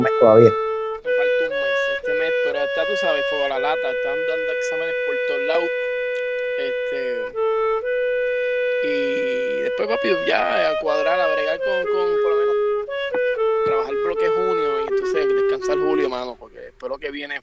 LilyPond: \new Staff \with { instrumentName = "clarinet" } { \time 4/4 \tempo 4 = 119 a'2 b'4 cis''4 | b'4 cis''2 b'4~ | b'1~ | b'2~ b'8 a'4 b'8~ |
b'2.~ b'8 cis''8~ | cis''8 dis''4 cis''4. c''8 gis'8~ | gis'4. cis''8 b'8 a'4 gis'8 | a'4. g'16 fis'16 g'4 fis'4 | }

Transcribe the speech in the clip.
mes todavía. Me falta un mes, este mes, pero está, tú sabes, fuego a la lata, están dando exámenes por todos lados. Este. Y después, papi, ya a cuadrar, a bregar con, con por lo menos trabajar el bloque junio y entonces descansar julio, mano, porque lo que viene